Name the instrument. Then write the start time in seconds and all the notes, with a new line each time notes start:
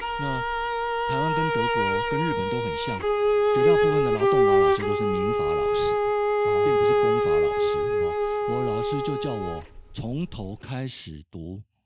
violin
0.00 A#4
3.01 G#4
4.19 G4
4.81 G#4